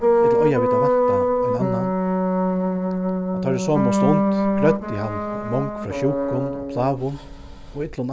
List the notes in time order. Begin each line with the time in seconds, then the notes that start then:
0.00 A#3
0.52 B3
1.58 F#3
3.72 G3
4.80 G#3
5.88 C#3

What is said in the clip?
etter øya vita vanta og en annan. At har i som og stund grøtti han mong fra sjukon og plavon og etlon